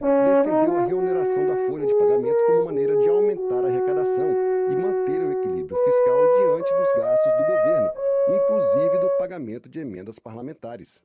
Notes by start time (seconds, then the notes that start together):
0.01 C#4
0.45 D#4
0.66 F4
0.86 F#4
1.78 G#4
2.22 A#4
2.69 G#4
3.36 F#4
5.70 B4
6.59 C#5
7.02 D#5
7.95 C#5